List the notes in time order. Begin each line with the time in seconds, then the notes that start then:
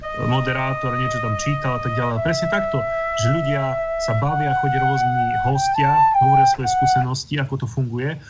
0.01 D#5
2.15 E5
4.24 F#5
5.53 G5
5.73 A5
6.13 G5
6.61 F#5